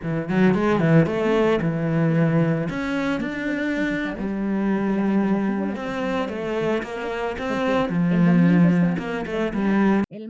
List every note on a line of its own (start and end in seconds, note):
0.02 0.28 E3
0.28 0.54 F#3
0.54 0.79 G#3
0.79 1.06 E3
1.06 1.59 A3
1.61 2.68 E3
2.69 3.20 C#4
3.20 4.14 D4
4.18 5.75 G3
5.75 6.28 C4
6.28 6.82 A3
6.83 7.36 A#3
7.38 7.89 C4
7.89 8.96 F3
8.98 9.25 A#3
9.26 9.52 A3
9.53 10.04 G3